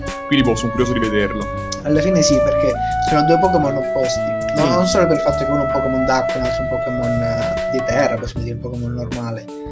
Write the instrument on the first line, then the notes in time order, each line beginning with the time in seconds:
flute
0.00 C#5
1.84 D5
2.74 F#5
3.64 E5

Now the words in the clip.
Quindi boh, sono curioso di vederlo. Alla fine sì, perché sono due Pokémon opposti. Non, mm. non solo per il fatto che uno è un Pokémon d'acqua e l'altro è un Pokémon eh, di terra, possiamo dire un Pokémon normale.